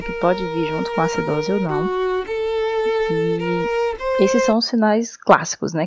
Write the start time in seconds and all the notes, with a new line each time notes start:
0.00 A#4
1.68 F#4
2.26 A4
3.39 A#4
3.99 C5